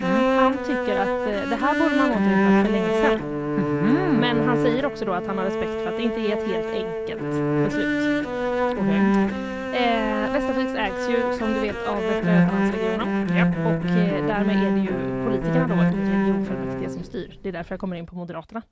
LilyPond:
\new Staff \with { instrumentName = "cello" } { \time 4/4 \tempo 4 = 113 c'4 b4. cis'8 d'4 | g4 a4 d2~ | d4 a2.~ | a4. d4 d'4 b8~ |
b8 g4 c'2~ c'8~ | c'8 b4 c'8 ais8 a8 f8 g8 | a8 g8 f8 e8 f8 d8 g4 | c4 e8 f8 g4 c4 | }